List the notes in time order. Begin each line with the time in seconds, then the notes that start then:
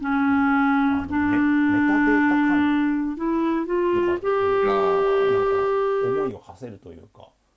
0.00 C#4
1.09 D4
3.16 E4
3.66 F4
4.22 G4